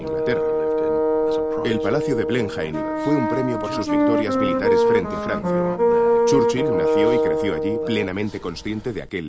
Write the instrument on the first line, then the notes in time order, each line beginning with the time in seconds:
bassoon
0.00 D#3
2.72 D#4
3.86 D4
4.25 C4
4.62 A#3
5.02 G#3
5.42 F3
5.77 A#3
6.55 D#3